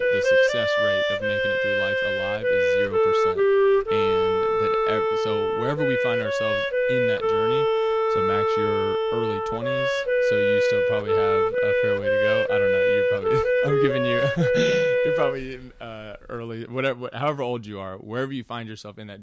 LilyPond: \new Staff \with { instrumentName = "clarinet" } { \time 4/4 \tempo 4 = 125 b'8 c''8 d''4. c''4.~ | c''4 b'4 a'4 g'4 | a'1 | b'4 cis''4 b'4 a'4~ |
a'1 | cis''4 b'2 a'4 | b'4 c''4 b'4. a'8 | b'8 gis'8 cis''4 b'2 | }